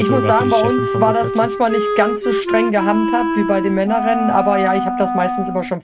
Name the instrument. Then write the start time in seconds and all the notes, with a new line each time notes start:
clarinet
0.00 G4
1.65 G#4
2.20 G4
2.43 F4
2.75 E4
3.83 B3